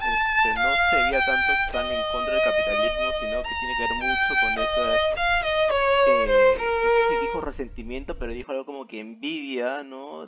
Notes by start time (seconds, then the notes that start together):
0.00 A5
0.56 F5
1.12 G5
1.73 D#5
3.44 A#5
4.00 G5
4.56 D#5
5.16 F5
5.42 D#5
5.70 C#5
6.26 C5
6.58 A#4